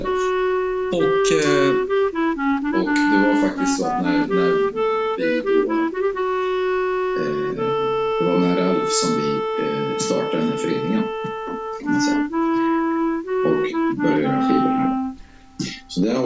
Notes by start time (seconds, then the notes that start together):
0.02 F#4
0.96 G4
1.42 F#4
1.87 G4
2.12 E4
2.35 C#4
2.61 D4
2.71 E4
2.83 D4
3.54 C#4
3.79 B3
4.02 D4
4.27 G4
4.72 A4
5.19 B4
5.43 G4
5.66 E4
5.92 F#4
6.01 G4
6.13 F#4
7.55 A4
11.82 D4
12.29 E4
13.23 F#4
13.70 E4
13.95 D4
14.20 C4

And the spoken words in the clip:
Ralf. Och... Eh, Och det var faktiskt så att när, när vi då... Eh, det var med Ralf som vi eh, startade den här föreningen, kan man säga. Och började göra skivor här. Så det har jag